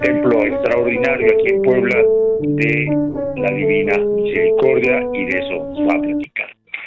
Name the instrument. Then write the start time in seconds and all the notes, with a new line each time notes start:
tuba
0.00 D4
0.49 C#4
0.94 B3
1.20 A3
1.44 G3
1.92 A3
2.39 D3
2.86 D4
3.15 C#4
3.36 B3
3.60 A3
3.84 G#3
4.34 A3
4.83 B3
5.30 C#4
5.76 D4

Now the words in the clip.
templo extraordinario aquí en Puebla de la Divina Misericordia y de eso nos va a platicar.